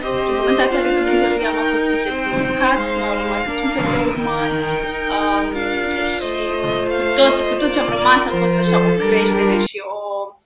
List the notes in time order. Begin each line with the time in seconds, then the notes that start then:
0.00 C4 G4 C5 D#5
0.69 D4 F4 F5
1.04 A#4
1.40 D#4 G5
2.08 C4 C5
2.75 G#3 F5
3.45 A#3 D4 A#4
4.15 D#3 D#4 G5
4.83 D#4
5.52 D4 F4 F5
6.19 A3 C5 D#5
6.89 F5
7.25 D#5
7.58 A#3 D5
7.95 A#4
8.28 F3 C5
8.65 A4
8.97 G3 D4 A#4
9.32 G4
9.49 F4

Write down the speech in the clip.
Prin bunătatea lui Dumnezeu, Liam a fost complet vindecat, nu au rămas niciun fel de urmări. Um, și cu tot, cu tot ce am rămas a fost așa o creștere și o,